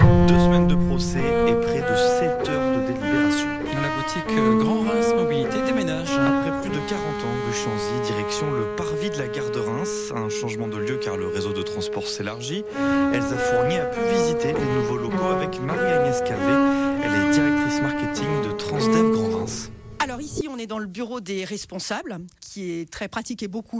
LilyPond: \new Staff \with { instrumentName = "double bass" } { \time 4/4 \tempo 4 = 99 f2 ais4 b4 | c'4 d'4 dis'4 a4 | ais4 c'4 cis'4 gis4~ | gis1~ |
gis1~ | gis4 cis'4 b4 ais4 | gis4 fis4 b4 cis'4 | d'2 gis4 a4 | }